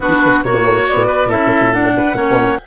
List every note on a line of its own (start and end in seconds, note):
0.00 0.43 B3
0.00 0.44 D4
0.00 0.44 F#4
0.00 0.43 B4
0.43 0.87 A#3
0.43 1.29 F#4
0.43 0.86 C#5
0.43 1.06 C#5
0.87 1.32 B3
0.87 1.30 D5
1.06 1.28 B4
1.28 1.73 C#4
1.28 1.73 E4
1.28 1.93 A4
1.28 1.73 E5
1.73 2.16 D4
1.73 2.14 D4
1.73 2.59 F#5
1.96 2.16 B4
2.14 2.59 A#3
2.14 2.58 C#4
2.14 2.59 C#5